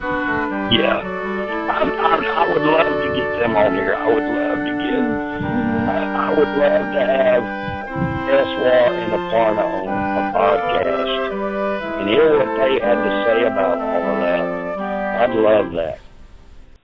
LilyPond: <<
  \new Staff \with { instrumentName = "flute" } { \time 4/4 \tempo 4 = 122 b'4. cis''8 d''2 | cis''4 d''2 e''4 | fis''2. g''4~ | g''1~ |
g''2 a''2 | g''4 f''4 e''4 d''4 | e''4 c''4 d''4 e''4~ | e''4 d''2 c''4 | }
  \new Staff \with { instrumentName = "oboe" } { \time 4/4 fis'4 g'4 a'2~ | a'1~ | a'2. ais'4~ | ais'2. b'4 |
c''1 | b'4 c''8 d''8 e''8 c''8 b'4~ | b'4 a'4 g'2 | a'2 g'2 | }
  \new Staff \with { instrumentName = "clarinet" } { \time 4/4 d'4. e'8 fis'4 e'8 fis'8 | g'8 a'16 g'16 fis'2 cis'4 | d'1~ | d'1 |
e'2 f'4 e'4 | d'4 a'4 g'2 | e'2 d'4 c'4~ | c'2 b4 e'4 | }
  \new Staff \with { instrumentName = "bassoon" } { \time 4/4 b8 a8 g4 fis8 g8 a4~ | a4 d2 a4 | d'2 d4 g4~ | g1 |
c'2 f2 | g4 a8 b8 c'4 g4 | gis4 a4 b4 c'8 b8 | a8 g8 f4 g4 c4 | }
>>